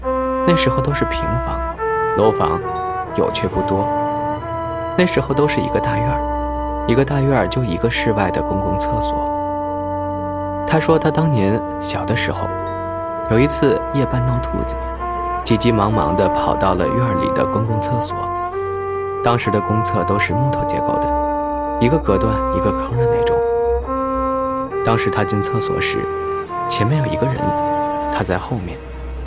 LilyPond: \new Staff \with { instrumentName = "trombone" } { \time 4/4 \tempo 4 = 68 c'4 e'4 a'8 g'8 fis'8 e'8 | d'4 e'4 d'2 | e'4 d'2.~ | d'2 e'2~ |
e'4 f'8 e'8 d'4 c'4 | d'8 f'8 g'4 f'4 d'4~ | d'4 c'4 ais4 c'4 | g'2 f'8 dis'8 d'4 | }